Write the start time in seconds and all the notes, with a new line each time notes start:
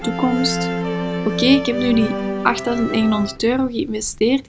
0.00 F3 C4 A4 F5
0.83 D5
1.68 G3 B3 G4
2.49 C3 G3 E5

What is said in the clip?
toekomst. Oké, ik heb nu die 8900 euro geïnvesteerd